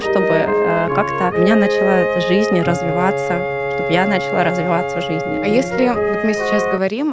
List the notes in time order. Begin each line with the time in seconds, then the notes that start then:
0.00 G3 D#4 A#4 D#5
0.44 G#3 G#4 C5
0.87 C#3 F4 C#5
1.10 A#4
1.31 G#3 G#4 C5 D#5
2.61 C#3 C#5 F5
5.26 D#3
5.49 F3
5.70 F#3 A#4
5.93 G#3 G#4 D#5
6.35 F#4 C5